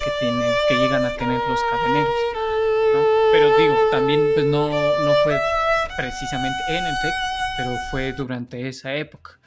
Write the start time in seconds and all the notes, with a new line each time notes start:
0.00 D5
1.19 A#4
2.34 A4
4.71 D5
5.29 E5
5.89 F#5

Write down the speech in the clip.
que tienen que llegan a tener los cadeneros, ¿no? Pero digo, también pues no no fue precisamente en el TEC, pero fue durante esa época.